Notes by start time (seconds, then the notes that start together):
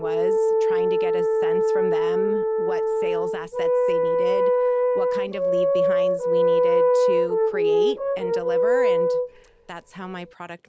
0.00 A4
3.52 B4
5.31 C#5
6.19 B4
7.29 A4
7.51 G#4
7.97 C#5
8.19 A#4
8.41 B4